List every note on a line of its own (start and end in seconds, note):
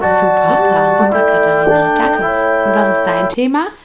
0.00 0.57 F#3
0.00 1.10 F#4
0.00 2.23 D5
0.00 1.12 A5
0.57 1.12 G3
1.10 3.34 A3
1.10 1.66 E4
1.10 3.34 G5
1.68 2.21 D4
2.21 3.32 E4
2.21 3.34 C#5